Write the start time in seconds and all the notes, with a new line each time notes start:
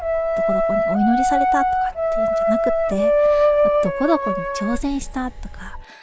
0.00 E5
0.94 F#5
1.94 E5
2.90 D5
3.84 C#5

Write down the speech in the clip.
どこどこにお祈りされたとかっていうんじゃなくって、どこどこに挑戦したとか、